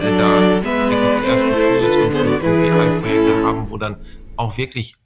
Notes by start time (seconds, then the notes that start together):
0.00 F#3 D4 A4 D5
0.62 G#3 B3 B4 E5
0.90 D5
1.21 A3 C4 C5
1.51 E4 A4
1.80 D3 F4 B4
2.10 B3 G#4 C5
2.25 F#4 D5
2.40 E3 E4 G#4 B4
2.71 D4
3.02 A2 C#4 E4 A4